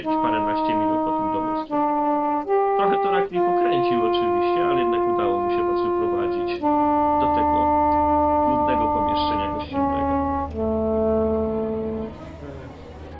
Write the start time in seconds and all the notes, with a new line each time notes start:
0.00 D#4
1.66 D4
2.44 G4
3.29 F4
6.57 D4
9.67 C#4
10.48 A3